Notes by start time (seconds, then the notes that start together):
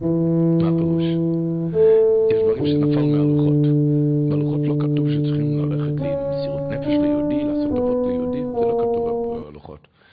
0.00 E3
1.72 A3
2.58 D3
5.98 C#4
6.84 D4
7.70 B3
8.53 A#3